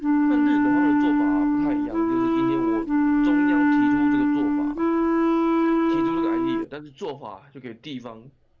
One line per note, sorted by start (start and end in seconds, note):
0.00 1.90 D4
1.90 2.85 E4
2.85 4.75 D4
4.75 6.65 E4